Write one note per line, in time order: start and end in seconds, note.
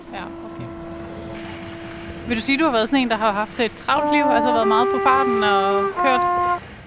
0.00 3.96 E4
3.96 4.61 D4
4.61 5.93 G4
5.96 6.58 F4